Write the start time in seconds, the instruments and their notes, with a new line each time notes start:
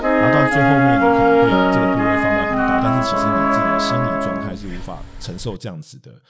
0.00 bassoon C4, clarinet D#4, oboe G#4, flute D#5
0.49 clarinet C#4, bassoon C#4, flute F5
1.00 bassoon A#3, oboe A#4
1.47 bassoon F#3, flute D#5
1.97 bassoon G#3, oboe G#4
2.46 clarinet C4
2.56 oboe F#4
2.82 oboe E4, flute C#5
3.08 bassoon C#3, clarinet G#3